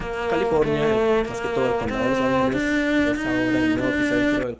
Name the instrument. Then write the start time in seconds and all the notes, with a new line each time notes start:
cello
0.00 A#3
0.64 A3
1.25 A#3
1.89 C4
2.52 D4
3.16 D#4
3.79 D4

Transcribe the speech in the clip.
California, más que todo el condado de Los Ángeles, es ahora el nuevo epicentro del